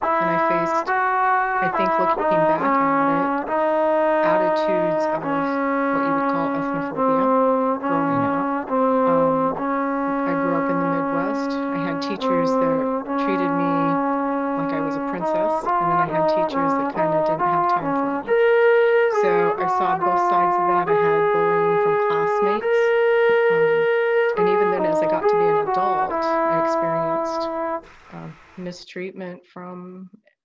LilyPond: \new Staff \with { instrumentName = "trombone" } { \time 4/4 \tempo 4 = 69 e'4 fis'4 e'8 dis'8 cis'4 | dis'2 cis'2 | c'4 cis'4 c'4 cis'4~ | cis'2 c'4 cis'4~ |
cis'4. dis'8 f'8 dis'8 cis'8 dis'8 | f'8 cis'8 ais'4 gis'8 fis'8 f'4 | gis'2 ais'2 | gis'8 dis'8 gis'8 fis'8 e'2 | }